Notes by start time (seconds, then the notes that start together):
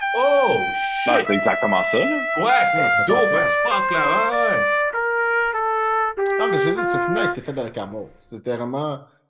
0.00 G5
1.25 E5
2.48 F5
3.08 D5
3.70 C5
4.31 D5
4.93 A#4
5.53 A4
6.17 G4
6.76 F4